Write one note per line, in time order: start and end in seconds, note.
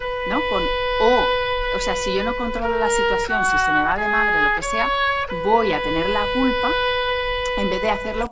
0.00 2.62 B4
2.62 3.28 A#4
3.28 3.94 F#4
3.97 4.61 G#4
4.61 5.27 C#5
5.28 8.25 B4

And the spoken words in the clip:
¿no? Con, o, o sea, si yo no controlo la situación, si se me va de madre, lo que sea, voy a tener la culpa en vez de hacerlo